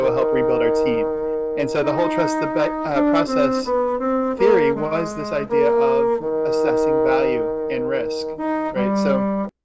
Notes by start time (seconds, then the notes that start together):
0.00 D#3
1.81 D#4
2.93 D4
3.26 C4
3.64 B3
3.99 C4
4.37 A#3
4.74 G#3
5.48 A#3
6.20 D#3
8.37 D#4
8.74 G3